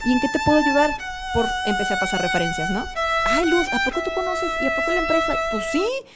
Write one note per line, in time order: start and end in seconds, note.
0.00 0.98 A5
0.99 2.95 F#5
2.95 3.42 E5
3.42 3.66 F#5
3.66 3.91 G5
3.92 5.89 E5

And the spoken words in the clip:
¿Y en qué te puedo ayudar? por empecé a pasar referencias, ¿no? Ay, Luz, ¿a poco tú conoces? ¿Y a poco la empresa? Pues sí.